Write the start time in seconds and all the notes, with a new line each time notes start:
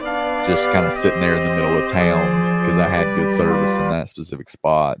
0.00 B3 D4 D5 F5
0.49 G4
0.95 C4 C5 D#5
1.98 F3 G#4 D5
2.93 G3 G4 B4
3.47 F4